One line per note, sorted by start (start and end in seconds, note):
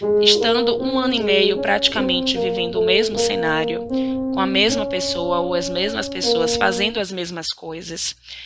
0.01 0.40 G#3
0.41 0.79 A#3
0.79 1.17 C4
1.17 1.55 G#3
1.55 1.94 C#4
1.96 2.35 C4
2.35 2.73 A#3
2.73 3.12 A3
3.14 3.89 A#3
3.89 4.67 C4
4.69 6.23 C#4
6.23 7.00 A#3